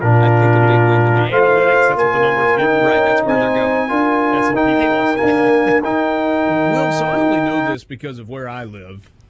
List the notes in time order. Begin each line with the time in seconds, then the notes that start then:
0.00 A#2 D4 F4 A#4
1.29 A3 F4 C5 F5
1.94 A#3 A#4 G#5
2.58 D#4 G5
2.92 C#4
3.25 C4 C5 G#5
3.88 D4 F4 A#4
4.51 D#4 G5
5.16 A#3 D4 G#5
5.82 D#4 G5
6.46 D#3
7.12 D#4